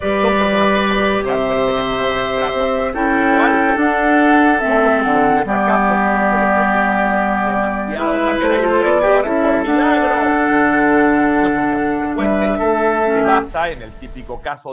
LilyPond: <<
  \new Staff \with { instrumentName = "flute" } { \time 4/4 \tempo 4 = 143 d''2. e''4~ | e''2. g''4~ | g''4 fis''2 e''4 | fis''4 d''2.~ |
d''2. e''4 | c''4 d''4 e''4 fis''4~ | fis''1~ | fis''4 e''2. | }
  \new Staff \with { instrumentName = "oboe" } { \time 4/4 b'2. c''4~ | c''2. a'4~ | a'1~ | a'4 g'2.~ |
g'2. b'4~ | b'8 a'4 g'8 a'2~ | a'1~ | a'4 b'4 a'4. g'8 | }
  \new Staff \with { instrumentName = "clarinet" } { \time 4/4 g'1~ | g'2. e'4~ | e'4 d'2 c'4~ | c'4 b2.~ |
b2. e'4~ | e'8 f'4 g'8 e'4 d'4~ | d'1~ | d'2. cis'4 | }
  \new Staff \with { instrumentName = "bassoon" } { \time 4/4 g2. c4~ | c2 c'4 cis'4~ | cis'4 d'2 a4 | d4 g2.~ |
g2. gis4 | a4 b4 cis'4 d'4~ | d'4 d2.~ | d4 g4 a2 | }
>>